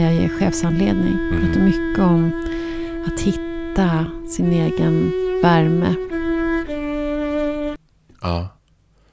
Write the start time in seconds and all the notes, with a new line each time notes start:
0.00 E4
4.42 F#4
6.10 E4
6.67 D4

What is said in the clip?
jag ger chefsanledning. Jag pratar mm. mycket om att hitta sin egen värme. Ja.